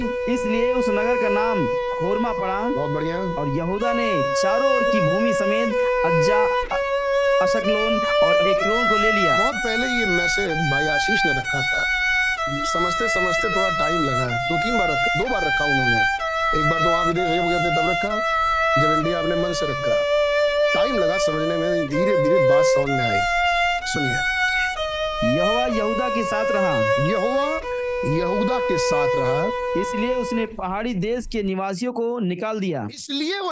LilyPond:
\new Staff \with { instrumentName = "violin" } { \time 4/4 \tempo 4 = 63 b'1 | cis''2 b'4 cis''4 | d''4 e''4 fis''4 g''4 | fis''4 e''2 f''4 |
g''4 e''4 f''4 e''4 | d''2. c''4 | f''4 fis''4 dis''4 cis''4~ | cis''4 b'2. | }